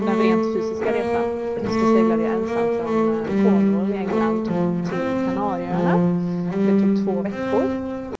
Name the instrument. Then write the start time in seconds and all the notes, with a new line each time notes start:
double bass
0.00 A3
0.84 A#3
1.67 A3
2.47 A#3
2.85 A3
3.27 G3
4.11 A3
4.48 F3
4.91 C4
5.71 F3
6.50 G3
7.32 C4